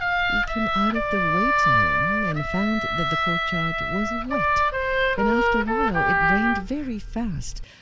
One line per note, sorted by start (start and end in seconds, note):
0.00 0.46 F5
0.46 0.93 E5
0.94 2.35 D5
2.35 4.24 E5
4.29 4.72 D5
4.72 5.16 C5
5.16 5.64 A#4
5.66 5.90 A4
5.93 6.64 G4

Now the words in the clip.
We came out of the waiting room and found that the courtyard was wet, and after a while it rained very fast.